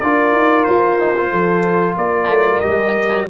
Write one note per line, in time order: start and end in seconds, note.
0.00 0.32 D4
0.00 0.99 F4
0.00 1.30 A#4
0.00 0.63 D5
0.32 0.65 D#4
0.63 1.32 F4
0.63 1.94 C5
0.99 1.15 D#4
1.16 2.62 F4
1.30 1.96 F3
1.30 1.95 A4
1.96 2.28 A#3
1.96 3.27 A#4
1.96 2.60 D5
2.28 2.61 A3
2.60 3.27 G4
2.60 3.25 D#5
2.66 3.27 G3